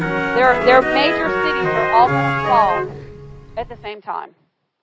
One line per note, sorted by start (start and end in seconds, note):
0.00 0.39 F#3
0.00 0.44 C#4
0.00 0.41 A#4
0.00 0.41 F#5
0.39 0.59 G#3
0.39 0.62 B3
0.39 0.80 G#4
0.39 0.81 E5
0.62 0.83 A#3
0.62 0.82 C#4
0.80 1.24 B3
0.80 1.02 D#4
0.80 1.01 F#4
0.80 1.22 D#5
1.02 1.21 E4
1.02 1.25 G#4
1.21 1.63 F#3
1.21 2.02 F#4
1.21 1.64 A#4
1.21 1.63 C#5
1.63 2.04 D#3
1.63 2.05 C5
1.63 2.04 D#5
2.04 2.45 C#3
2.04 2.75 G#4
2.04 2.66 C#5
2.04 2.43 F5
2.43 2.89 G#3
2.43 2.84 D#5
2.66 2.87 C5
2.75 2.85 F#4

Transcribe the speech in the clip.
their, their major cities are all going to fall at the same time.